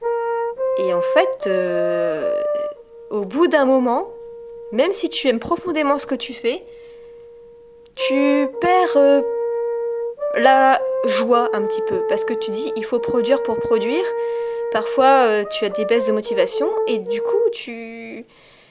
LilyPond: \new Staff \with { instrumentName = "horn" } { \time 4/4 \tempo 4 = 109 ais'4 c''4. d''8 dis''4 | d''4 ais'2.~ | ais'1~ | ais'2~ ais'8 c''4 ais'8~ |
ais'2~ ais'8 d''4 c''8~ | c''8 a'2. ais'8~ | ais'1 | dis''8 d''8 c''8 ais'8 a'4 ais'4 | }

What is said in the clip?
Et en fait, euh, au bout d'un moment, même si tu aimes profondément ce que tu fais, tu perds euh, la joie un petit peu parce que tu dis il faut produire pour produire. Parfois euh, tu as des baisses de motivation et du coup tu